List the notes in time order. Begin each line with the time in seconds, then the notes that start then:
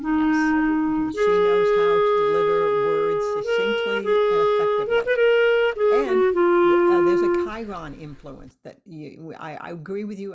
0.00 D#4
1.14 G#4
3.44 A#4
4.03 G#4
4.87 A#4
5.05 B4
5.16 A#4
5.76 G#4
6.05 F#4
6.33 F4